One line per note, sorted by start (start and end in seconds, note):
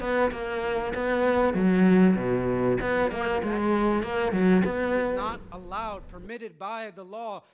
0.00 0.31 B3
0.31 0.93 A#3
0.94 1.54 B3
1.54 2.15 F#3
2.16 2.78 B2
2.81 3.11 B3
3.11 3.42 A#3
3.43 4.03 G#3
4.03 4.32 A#3
4.32 4.63 F#3
4.64 5.26 B3